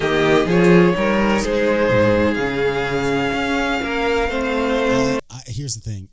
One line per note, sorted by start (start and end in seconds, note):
0.00 0.45 D#3
0.00 0.47 A#3
0.00 0.46 G4
0.00 0.47 D#5
0.45 0.93 F3
0.45 0.93 F4
0.45 0.93 G#4
0.45 1.43 C#5
0.93 1.44 G3
0.93 2.36 D#4
0.93 1.44 A#4
1.43 1.90 G#3
1.43 3.82 G#4
1.43 2.34 C5
1.90 2.37 G#2
2.34 3.32 C#3
2.34 4.29 C#4
2.34 5.20 F5
3.32 3.80 C#4
3.82 4.28 A#3
3.82 4.29 A#4
4.28 5.20 A3
4.28 5.20 C4
4.28 5.20 C5